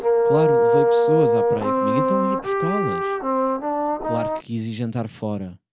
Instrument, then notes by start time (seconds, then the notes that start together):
trombone
0.00 A#3
1.62 C4
2.43 G4
3.21 C4
3.60 D4
4.02 D#4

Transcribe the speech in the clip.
Claro, levei pessoas à praia comigo, então ia buscá-las. Claro que quis ir jantar fora.